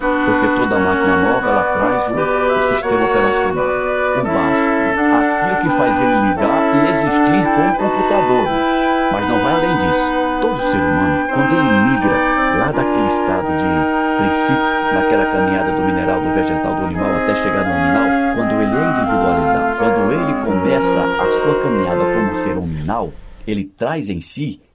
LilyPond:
<<
  \new Staff \with { instrumentName = "flute" } { \time 4/4 \tempo 4 = 85 b'4 cis''4 d''4. e''8 | fis''4 d''4 e''4 fis''4 | g''4 e''4 fis''8 g''8 a''4 | g''4 fis''2 g''4~ |
g''2 gis''4 g''4~ | g''1 | dis''4 f''4 dis''4 f''4 | cis''4 ais'4 c''2 | }
  \new Staff \with { instrumentName = "oboe" } { \time 4/4 fis'2. b'4 | cis''4 b'4 a'2 | b'4 a'2 b'4~ | b'1 |
c''4 d''4 ais'2~ | ais'1 | gis'2~ gis'8 fis'8 f'4~ | f'4 ais'2 a'4 | }
  \new Staff \with { instrumentName = "clarinet" } { \time 4/4 d'4 cis'4 b8 d'16 b16 g'4 | fis'2 e'4 d'4~ | d'4 e'4 d'8 e'8 fis'4 | e'4 dis'2 d'4 |
dis'2 f'4 dis'4~ | dis'1~ | dis'4 cis'4 c'2 | ais8 c'8 cis'4 fis'4 f'8 dis'8 | }
  \new Staff \with { instrumentName = "bassoon" } { \time 4/4 b4 ais4 b4 b,4 | ais4 b4 cis'4 d'4 | b4 cis'4 d'4 dis'4 | e'4 b2. |
c'4 b8 c'8 d'4 dis'4~ | dis'4 dis2 dis'4 | c'4 cis'4 gis4 a4 | ais8 gis8 fis8 f8 dis4 f4 | }
>>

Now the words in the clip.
Porque toda máquina nova ela traz o, o sistema operacional, o básico. Aquilo que faz ele ligar e existir como computador. Mas não vai além disso. Todo ser humano, quando ele migra lá daquele estado de princípio, naquela caminhada do mineral, do vegetal, do animal até chegar no hominal, quando ele é individualizado, quando ele começa a sua caminhada como ser hominal, ele traz em si